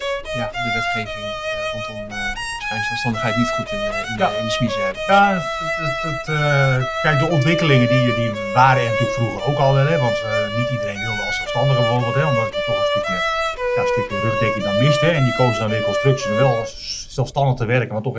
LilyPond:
\new Staff \with { instrumentName = "violin" } { \time 4/4 \tempo 4 = 115 cis''8 dis''8 f''4 dis''2 | fis''8 ais''8 gis''4 e''4 dis''8 e''16 fis''16 | dis''4 cis''8 dis''8 e''2 | fis''4 e''4 d''2 |
cis''2 d''2~ | d''4 fis''4 d''4 cis''4 | d''4 e''4 b'4 cis''4 | d''4 e''4 d''4 cis''4 | }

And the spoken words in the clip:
ja, de wetgeving eh, rondom eh schijnzelfstandigheid niet goed in, eh, in, Ja. in de smiezen hebben. Dus- Ja, eh, kijk, de ontwikkelingen die, die waren er natuurlijk vroeger ook al wel. Hè, want niet iedereen wilde als zelfstandige bijvoorbeeld. Hè, omdat je toch een stukje, ja, een stukje rugdekking dan mist. Hè, en die kozen dan weer constructies om wel als zelfstandig te werken, maar toch